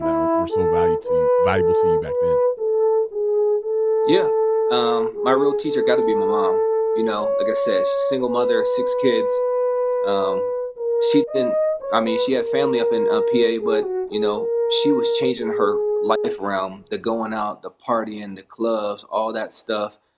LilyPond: \new Staff \with { instrumentName = "horn" } { \time 4/4 \tempo 4 = 117 e'4 a'4 b'4 a'4 | b'4 a'4 gis'4 a'4~ | a'2 gis'4 a'4~ | a'2 cis''2 |
b'1~ | b'4 ais'4 dis''4 cis''8 b'8 | ais'2~ ais'8 gis'8 fis'8 gis'8 | ais'2 gis'2 | }